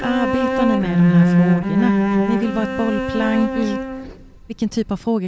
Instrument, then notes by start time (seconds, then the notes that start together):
cello
0.00 C4
0.83 F3
1.62 G3
2.42 C4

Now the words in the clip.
arbetar ni med de här frågorna? Ni vill vara ett bollplank. Mm. Vilken typ av frågor